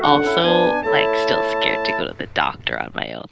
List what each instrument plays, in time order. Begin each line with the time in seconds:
0.00 tuba D4, trombone F#4, horn A4, trumpet F#5
0.22 tuba C#4, trombone E4
0.43 tuba B3, trombone D4, horn B4, trumpet G#5
0.82 tuba A3, trombone E4, horn C#5, trumpet A5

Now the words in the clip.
also like still scared to go to the doctor on my own.